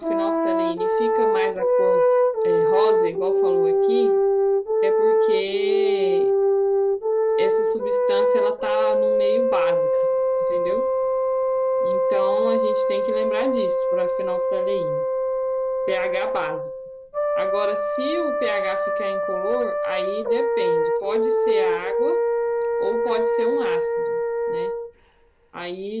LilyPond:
\new Staff \with { instrumentName = "horn" } { \time 4/4 \tempo 4 = 77 e'4 a'4 b'4 a'4 | g'2 a'4 g'4~ | g'4 a'4 b'4 c''4~ | c''1~ |
c''1~ | c''2 d''2~ | d''2 ais'4 a'4 | ais'1 | }